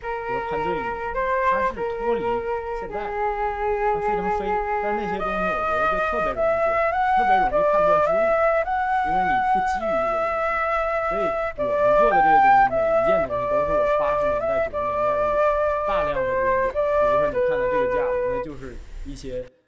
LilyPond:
\new Staff \with { instrumentName = "flute" } { \time 4/4 \tempo 4 = 104 ais'2 c''4 ais'4~ | ais'4 gis'2.~ | gis'4 dis''2 e''4 | fis''4 d''4 e''4 fis''4~ |
fis''4 e''2. | d''4 g''4 e''4 d''4~ | d''4 e''8 d''2~ d''8 | c''4 d''4 b'2 | }